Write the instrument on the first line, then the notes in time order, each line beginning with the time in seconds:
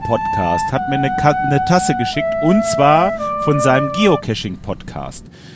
flute
0.00 A5
0.73 F#5
2.13 E5
3.18 D5